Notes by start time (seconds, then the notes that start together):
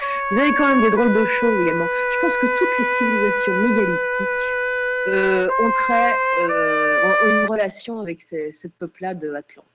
0.00 C#5
0.96 B4
5.49 C5
6.48 D5